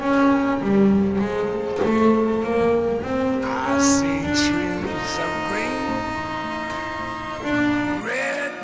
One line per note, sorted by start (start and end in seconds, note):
0.00 0.61 C#4
0.61 1.19 G3
1.19 1.79 G#3
1.84 2.43 A3
2.43 3.02 A#3
3.02 3.63 C4
3.63 4.22 C#4
4.22 4.83 D4
4.84 7.42 D#4
7.42 8.01 D4